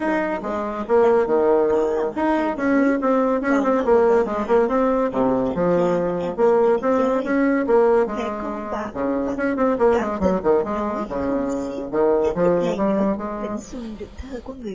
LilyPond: \new Staff \with { instrumentName = "bassoon" } { \time 4/4 \tempo 4 = 141 dis'4 gis4 ais4 dis4~ | dis4 dis'4 cis'4 c'4 | cis'8 c'8 ais4 gis8 ais8 c'4 | c4 f2 ais4 |
c'4 cis'4 ais4 gis4~ | gis4 cis4 cis'8 c'8 ais8 gis8 | fis8 dis8 gis4 cis2 | dis4 f4 g4 gis4 | }